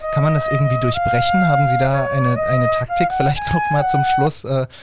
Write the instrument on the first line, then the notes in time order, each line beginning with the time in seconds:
flute
0.00 D#5
0.93 F5
1.92 C#5
2.35 D#5
2.88 F5
3.09 F#5
3.35 G#5
3.80 F#5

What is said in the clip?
Kann man das irgendwie durchbrechen? Haben Sie da eine, eine Taktik vielleicht noch mal zum Schluss äh,